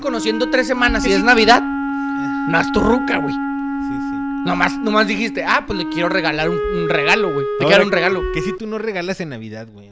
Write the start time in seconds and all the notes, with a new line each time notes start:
0.00 D#4
0.71 C#4
5.66 D#4
6.39 G#4
7.84 F#4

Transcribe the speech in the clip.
conociendo tres semanas y es sí. Navidad. No es tu ruca, güey. Sí, sí. Nomás, nomás dijiste, ah, pues le quiero regalar un, un regalo, güey. Le quiero un regalo. Que si tú no regalas en Navidad, güey.